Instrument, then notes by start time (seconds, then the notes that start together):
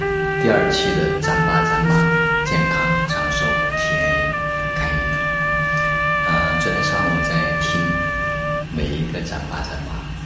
trumpet
0.00 G4
1.22 A4
1.84 A#4
2.45 C5
3.08 D5
3.71 D#5
4.32 D5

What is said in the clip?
第二期的“咱爸咱妈健康长寿体验营”开营了。呃，昨天上午在听每一个“咱爸咱妈”